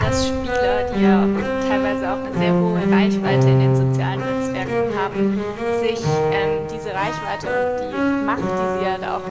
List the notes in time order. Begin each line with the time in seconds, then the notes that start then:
0.03 C4
0.46 B3
0.92 G3
1.41 C4
2.35 F3
2.79 G3
3.26 C3
4.19 C4
4.67 A#3
4.89 G#3
5.13 G3
5.36 G#3
5.57 A#3
6.04 D#3
6.97 D#4
7.45 B3
7.91 C#4
8.40 F#3